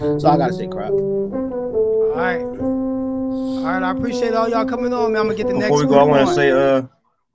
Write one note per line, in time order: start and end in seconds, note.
0.00 0.19 D3
0.22 0.44 E3
0.44 0.86 F#3
0.86 1.29 G3
1.32 1.50 C4
1.50 1.71 B3
1.73 2.14 A3
2.14 2.57 B3
2.59 4.10 C4
4.10 4.53 B3
4.53 4.74 C4
4.74 4.95 B3
4.95 5.39 A3
5.41 5.81 B3
5.81 6.25 C4
6.25 6.68 F4